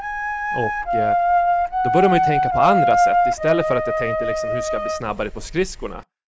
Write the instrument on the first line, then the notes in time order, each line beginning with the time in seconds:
flute
0.00 G#5
0.84 F5
1.69 F#5
2.51 F5
3.36 D#5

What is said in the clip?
Och eh, då började man ju tänka på andra sätt. Istället för att jag tänkte liksom, hur ska jag bli snabbare på skridskorna?